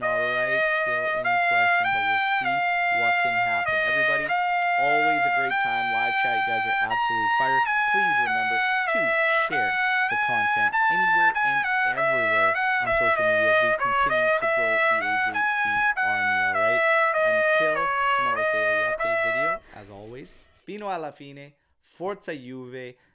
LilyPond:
\new Staff \with { instrumentName = "trumpet" } { \time 4/4 \tempo 4 = 98 dis''2 f''4 g''4 | f''2 dis''4 f''4~ | f''4 g''2~ g''16 ais''8.~ | ais''8 gis''4 fis''4 e''4 fis''8~ |
fis''8 gis''4 a''4 gis''8 fis''8 e''8~ | e''8 fis''8 e''8 dis''4 cis''8 dis''8 e''8~ | e''8 fis''8 gis''4 fis''4 e''4 | dis''4 cis''4 dis''4 e''4 | }